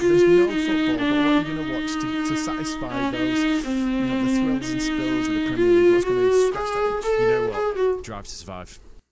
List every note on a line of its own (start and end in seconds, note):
0.00 0.48 F4
0.48 0.97 D#4
0.98 1.43 D4
1.43 2.88 D#4
2.90 3.13 C#4
3.13 3.61 D#4
3.63 4.60 C4
4.61 5.56 D#4
5.56 6.02 F4
6.02 6.51 F#4
6.54 7.02 G#4
7.02 7.51 A4
7.53 7.76 G#4
7.76 8.00 F#4